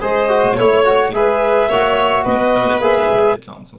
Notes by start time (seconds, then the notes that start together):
0.00 G#3 G#4 C5 D#5
0.28 F#4
0.52 A3 C#5
0.58 E4
0.84 F#4
1.11 G#3 G#4 B4 E5
1.68 A#3 F#4 C#5
2.23 B3 B4 D#5
2.79 A#3 G#4 E5
3.08 G#3